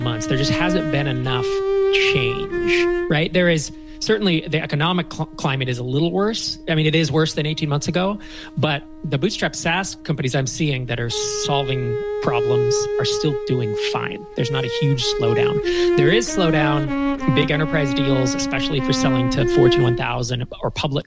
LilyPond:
\new Staff \with { instrumentName = "viola" } { \time 4/4 \tempo 4 = 96 dis'2 g'2 | f'4 dis'2.~ | dis'1~ | dis'1~ |
dis'4.~ dis'16 gis'2~ gis'16~ | gis'2. ais'4 | gis'4 f'4 dis'4 cis'8 c'8 | cis'2 c'4 f'4 | }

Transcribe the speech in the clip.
months. There just hasn't been enough change, right? There is certainly the economic cl- climate is a little worse. I mean, it is worse than 18 months ago, but the bootstrap SaaS companies I'm seeing that are solving problems are still doing fine. There's not a huge slowdown. There is slowdown big enterprise deals, especially for selling to Fortune 1000 or public